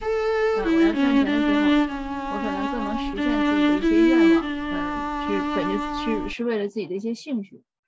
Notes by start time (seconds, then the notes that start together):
0.01 A4
0.64 E4
0.93 C#4
1.25 D4
1.87 C#4
3.17 D4
3.82 E4
4.41 D4